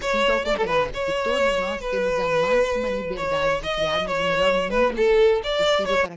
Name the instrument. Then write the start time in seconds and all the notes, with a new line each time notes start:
violin
0.01 C#5
0.45 D5
0.57 A4
0.66 B4
0.94 C#5
1.80 B4
3.16 C#5
3.63 D#5
4.07 C#5
4.70 B4
4.96 A4
5.43 D5
5.85 C#5